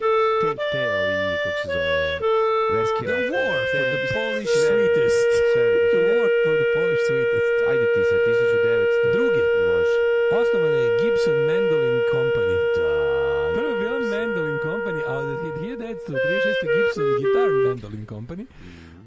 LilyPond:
\new Staff \with { instrumentName = "clarinet" } { \time 4/4 \tempo 4 = 108 a'4 d''2 cis''4 | a'4. b'8 c''2 | ais'1~ | ais'1~ |
ais'1~ | ais'1~ | ais'1~ | ais'4 c''4 ais'8 gis'8 g'4 | }